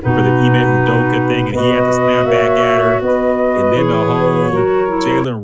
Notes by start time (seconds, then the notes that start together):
0.00 B2 D#4 F#4 B4
1.51 B3 F#4 B4 D#5
2.24 A#3 C#5 E5
3.01 B3 B4 D#5
3.74 E3 G#4 C#5
4.49 F#3 F#4 A#4
4.88 E4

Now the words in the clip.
for the Ime Udoka thing, and he had to snap back at her. And then the whole Jalen